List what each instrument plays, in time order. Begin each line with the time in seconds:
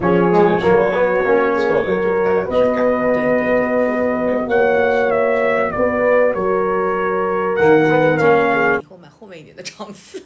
0.00 tuba F3, trombone C#4, horn G#4, trumpet C#5
0.31 trombone G#3
0.60 tuba F#3, trombone A#3, horn F#4
0.93 trombone B3
1.25 tuba A#3, trombone C#4
1.54 horn G#4
1.83 tuba F#3, trombone F#4, horn A#4
2.44 tuba B3, horn B4
2.50 trumpet D#5
4.47 tuba A#3, horn C#5, trumpet F#5
5.10 trumpet E5
5.71 tuba B3, horn B4, trumpet D5
6.34 tuba F#3, horn A#4, trumpet C#5
7.55 tuba D#3, trombone A#3, trumpet F#5
7.90 trombone B3
8.17 tuba A#3, trombone C#4, trumpet F5
8.52 horn G#4